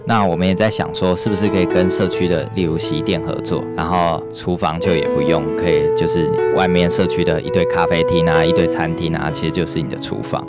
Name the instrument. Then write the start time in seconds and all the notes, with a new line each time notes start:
horn
0.00 A4
4.76 B4
5.42 A4
7.43 B4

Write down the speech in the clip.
那我们也在想说，是不是可以跟社区的，例如洗衣店合作，然后厨房就也不用，可以就是外面社区的一堆咖啡厅啊，一堆餐厅啊，其实就是你的厨房。